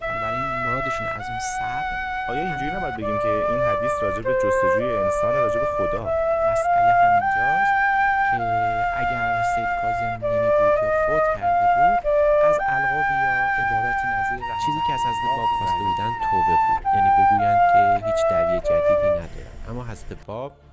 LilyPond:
\new Staff \with { instrumentName = "flute" } { \time 4/4 \tempo 4 = 100 e''2 fis''2~ | fis''4 d''2 c''4 | d''2 e''4 f''4 | g''2 f''2~ |
f''4 d''4 dis''4 f''4 | d''4 g''2. | ais''2. a''4 | g''4 f''4 e''4 d''4 | }